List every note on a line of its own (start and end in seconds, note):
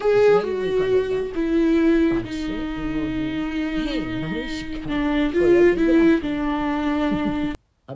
0.00 0.43 G#4
0.43 1.32 F#4
1.34 2.23 E4
2.24 4.88 D#4
4.88 5.33 D4
5.33 5.77 F4
5.77 6.21 E4
6.21 7.55 D4